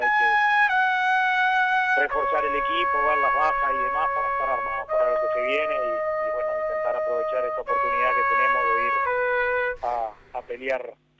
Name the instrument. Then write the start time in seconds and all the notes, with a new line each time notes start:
trumpet
0.00 G#5
0.68 F#5
2.09 C#5
4.87 D#5
7.66 C#5
9.05 B4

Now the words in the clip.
hay que reforzar el equipo, ver las bajas y demás para estar armados para lo que se viene y, y bueno, intentar aprovechar esta oportunidad que tenemos de ir a, a pelear